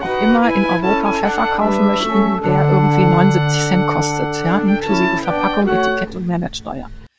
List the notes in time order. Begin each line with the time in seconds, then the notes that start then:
0.00 D#4 F#4 B4 F#5
0.40 E4 G#5
0.81 C#4 A4 A5
1.05 G#5
1.22 D4 F#5
1.59 G3 B4 E5
2.03 A3 C#4 A4
2.39 D3 D4 F#5
4.43 D4
4.67 G5
4.81 C#4 E4 A5
5.22 B3 D4 D5 G5
5.61 A3 F#4 C#5 F#5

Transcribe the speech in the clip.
auch immer in Europa Pfeffer kaufen möchten, der irgendwie 79 Cent kostet, ja, inklusive Verpackung, Etikett und Mehrwertsteuer.